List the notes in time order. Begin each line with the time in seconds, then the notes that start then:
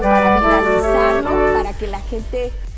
0.00 G3 B4 D5 G5
0.21 F#5
0.40 A3 E4 E5
0.62 F#4 D5
0.82 G4 C#5 E5
1.23 D3 F#4 A4 D5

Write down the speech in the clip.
Para viralizarlo, para que la gente